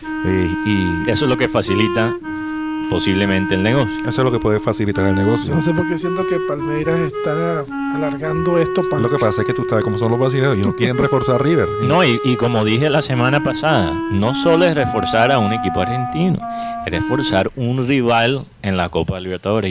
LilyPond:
\new Staff \with { instrumentName = "clarinet" } { \time 4/4 \tempo 4 = 110 dis'2. f'4 | dis'1~ | dis'4 d'4 dis'4 fis'4 | e'8 fis'8 gis'4 cis'4 fis'4~ |
fis'1 | gis'1 | dis'4 e'4 cis'4 b4~ | b2 ais4 dis'4 | }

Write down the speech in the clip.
eh, y Eso es lo que facilita posiblemente el negocio. eso es lo que puede facilitar el negocio. Yo no sé por qué siento que Palmeiras está alargando esto para Lo que pasa es que tú sabes cómo son los brasileños y no quieren reforzar a River. No, y, y como dije la semana pasada, no solo es reforzar a un equipo argentino, es reforzar un rival en la Copa Libertadores.